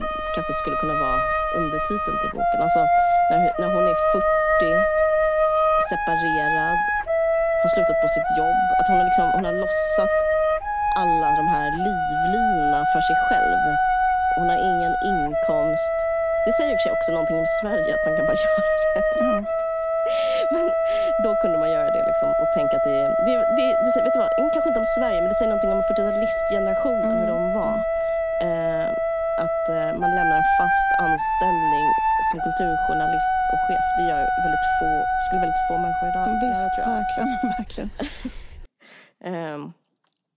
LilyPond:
\new Staff \with { instrumentName = "flute" } { \time 4/4 \tempo 4 = 51 dis''2 f''4 dis''4~ | dis''4 gis''4 e''4 fis''4 | dis''4 gis''4 fis''2~ | fis''4 e''2 dis''4~ |
dis''8 e''2.~ e''8~ | e''1~ | e''4. g''4 a''4 fis''8~ | fis''1 | }